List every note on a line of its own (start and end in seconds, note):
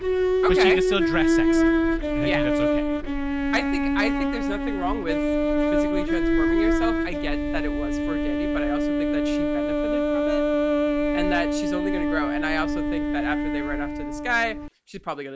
0.00 0.98 F#4
0.98 2.00 E4
2.01 3.02 D4
3.05 5.06 C#4
5.06 6.07 D4
6.07 7.09 E4
7.10 14.68 D4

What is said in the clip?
okay. but she can still dress sexy, and I yeah. think that's okay. I think I think there's nothing wrong with physically transforming yourself. I get that it was for Danny, but I also think that she benefited from it and that she's only going to grow. And I also think that after they ride off to the sky, she's probably going